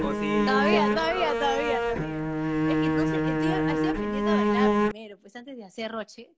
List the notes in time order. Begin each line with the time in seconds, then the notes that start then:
0.00 G#3
0.97 A#3
1.98 D#3
3.96 G#3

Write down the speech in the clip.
¿O sí, o sí Todavía, todavía, todavía, todavía. Es que no sé, estoy, estoy aprendiendo a bailar primero, pues antes de hacer roche,